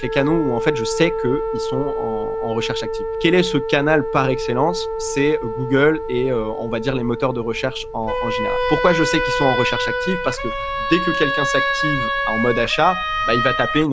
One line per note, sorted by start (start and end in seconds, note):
0.00 8.07 A4
8.07 10.37 B4
10.37 12.68 C#5
12.69 13.84 D#5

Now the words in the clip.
les canaux où en fait je sais que ils sont en, recherche active. Quel est ce canal par excellence? C'est Google et euh, on va dire les moteurs de recherche en, en général. Pourquoi je sais qu'ils sont en recherche active? Parce que dès que quelqu'un s'active en mode achat, bah, il va taper une